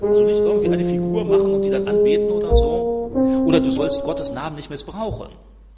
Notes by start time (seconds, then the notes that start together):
0.01 G#3
0.63 F3
1.27 G3
1.86 G#3
2.48 A#3
3.14 C4
3.76 C#4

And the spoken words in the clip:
Also nicht irgendwie eine Figur machen und die dann anbeten oder so. Oder du sollst Gottes Namen nicht missbrauchen.